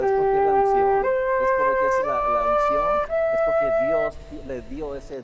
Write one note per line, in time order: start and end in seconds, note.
0.00 1.03 G4
1.03 2.03 C5
2.03 3.06 D5
3.08 4.11 E5